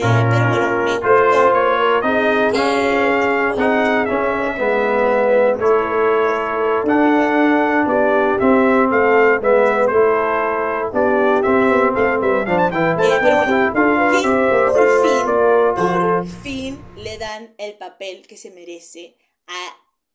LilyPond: <<
  \new Staff \with { instrumentName = "trumpet" } { \time 4/4 \tempo 4 = 118 ais'2 c''4 cis''4 | dis''4 f''2 fis''4 | e''2. cis''4~ | cis''4. fis''2 d''8~ |
d''8 e''4 f''4 e''4 c''8~ | c''4. d''4 e''4 f''8 | e''8 f''16 a''16 g''8 a''16 g''4~ g''16 f''4 | e''4 f''8 e''8 d''4 c''4 | }
  \new Staff \with { instrumentName = "horn" } { \time 4/4 f'2 c''4. ais'8 | gis'1~ | gis'4 b'2 a'4~ | a'2.~ a'8 g'8~ |
g'4. a'4 b'4 a'8~ | a'4. g'2 a'8 | b'8 c''8 b'8 c''8 d''8 g'8 a'8 b'8 | c''2 ais'4 a'16 ais'16 a'8 | }
  \new Staff \with { instrumentName = "trombone" } { \time 4/4 cis'2 f'2 | dis'4 cis'2 dis'4 | cis'4 b2 e'4~ | e'4. d'2~ d'8~ |
d'8 c'2 b4 e'8~ | e'4. d'4 c'4.~ | c'8 d'8 e'4 d'8 e'8 f'4 | g'4 f'2. | }
  \new Staff \with { instrumentName = "tuba" } { \time 4/4 ais,4 ais4 a4 ais4 | c'4 cis'2 c'4 | cis'4 gis2 a4~ | a4. d'2 b8~ |
b8 c'4 a4 gis4 a8~ | a4. b4 c'8 b8 a8 | g8 f8 e8 a8 b8 c'8 d'4 | c'8 ais8 a4 ais4 f4 | }
>>